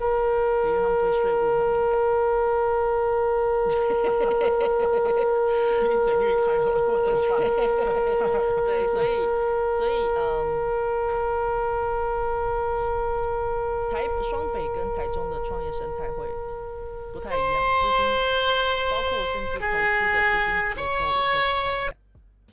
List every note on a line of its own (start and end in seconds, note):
0.00 17.30 A#4
17.30 19.60 C5
19.60 20.75 G#4
20.76 21.91 C#5